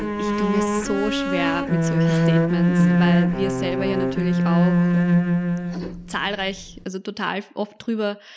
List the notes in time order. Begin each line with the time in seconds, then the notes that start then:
0.00 G#3
0.84 C#4
1.68 E3
2.48 F3
3.32 C3
4.14 F3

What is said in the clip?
ich tue mir so schwer mit solchen Statements, mhm. weil wir selber ja natürlich auch zahlreich, also total oft drüber